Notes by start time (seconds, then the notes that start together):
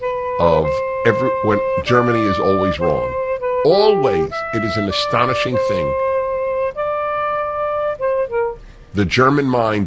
0.00 B4
0.61 C5
1.85 D5
2.78 C5
3.39 B4
3.66 G4
4.30 E5
4.88 D5
5.51 C5
6.74 D5
7.98 C5
8.27 A#4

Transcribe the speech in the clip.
of every when Germany is always wrong. Always, it is an astonishing thing. The German mind